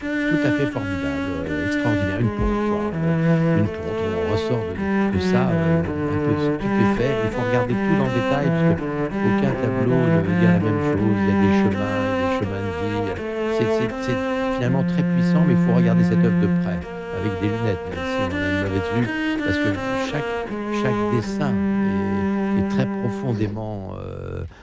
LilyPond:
\new Staff \with { instrumentName = "cello" } { \time 4/4 \tempo 4 = 82 d'4 cis'4 d'4 gis4 | e4 a4. g8 fis8 e8 | d4 g8 a8 b8 g8 c'8 e8 | d8 g8 c8 e8 f8 d8 g4 |
c'4 ais4 a4 c'4 | f2. ais4~ | ais8 c'8 d'8 ais8 dis'8 d'8 c'8 ais8 | gis4 g2. | }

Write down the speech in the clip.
tout à fait formidable, euh, extraordinaire, une ponte, quoi. euh, une ponte. On ressort de, de ça un peu stupéfait. Il faut regarder tout dans le détail, puisque aucun tableau ne veut dire la même chose. Il y a des chemins, il y a des chemins de vie. c'est finalement très puissant, mais il faut regarder cette œuvre de près, avec des lunettes, même si on a une mauvaise vue, parce que chaque chaque dessin est, est très profondément euh,